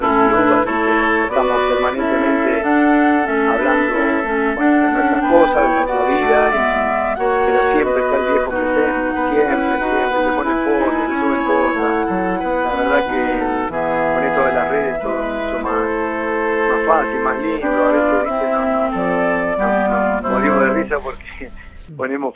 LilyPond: <<
  \new Staff \with { instrumentName = "flute" } { \time 4/4 \tempo 4 = 92 a'8 b'8 cis''4 d''4 e''4 | fis''4 e''2 fis''4 | g''4 fis''4 e''4 fis''4 | dis''4 b'4 fis''2 |
gis''2 fis''2~ | fis''4 e''2. | c''2. d''4 | e''4 d''2 c''4 | }
  \new Staff \with { instrumentName = "oboe" } { \time 4/4 e'4 a'4 b'4 a'4~ | a'1 | b'8 cis''8 d''2 cis''4 | b'4 fis'4 b'2~ |
b'4 cis''4. a'8 b'4~ | b'8 a'8 gis'2 b'4 | a'2. g'8 f'8 | e'4 a'4 g'8 f'8 e'4 | }
  \new Staff \with { instrumentName = "clarinet" } { \time 4/4 cis'8 d'8 e'4 fis'4 e'4 | d'4 cis'8 d'8 e'8 cis'8 d'4~ | d'8 e'8 fis'4 b4 fis'4~ | fis'4 dis'4. e'8 fis'8 dis'8 |
e'2.~ e'8 cis'8 | dis'4 b2 e'4~ | e'2. d'4 | c'2 b4 g4 | }
  \new Staff \with { instrumentName = "bassoon" } { \time 4/4 a,4 a4 b4 cis'4 | d'4 a8 b8 cis'8 a8 d'8 cis'8 | b4. a8 gis4 ais4 | b4 b,4 b8 cis'8 dis'8 b8 |
e'8 dis'8 cis'8 b8 a8 fis8 b4 | b,4 e2 gis4 | a2. b4 | c'4 f4 g4 c4 | }
>>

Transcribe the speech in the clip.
del club, así que estamos permanentemente hablando, bueno, de nuestras cosas, de nuestra vida, y pero siempre está el viejo presente, siempre, siempre, se ponen fotos, se suben cosas. La verdad que con esto de las redes todo mucho más más fácil, más lindo. A veces, viste, no no nos no morimos de risa porque ponemos